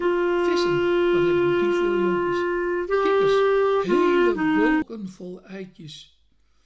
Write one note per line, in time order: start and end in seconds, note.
0.00 2.88 F4
2.88 3.85 G4
3.86 4.34 F4
4.34 4.82 D#4